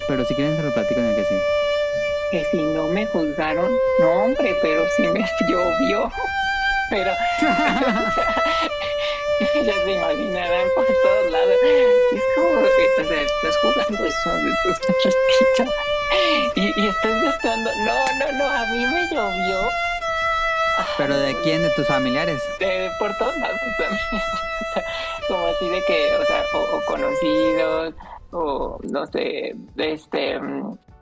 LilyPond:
\new Staff \with { instrumentName = "violin" } { \time 4/4 \tempo 4 = 69 d''1 | c''4 d''4 e''4 g''4 | f''4 e''4 d''2 | c''4 b'4 c''4 d''4 |
e''4 c''4 d''4 e''4 | a''4 g''4 f''4 e''4 | d''2 e''2~ | e''4 d''2 c''4 | }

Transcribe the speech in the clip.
Pero si quieren se lo platico en el que sigue. que si no me juzgaron, no hombre, pero sí me llovió. Pero ya se imaginarán por todos lados. Es como, eh, o sea, estás jugando eso de tus tarjetitas y, y estás gastando. No, no, no, a mí me llovió. pero de Ay, quién, de tus familiares. eh, por todos lados también. O sea, como así de que, o sea, o, o conocidos, o no sé, este, mm,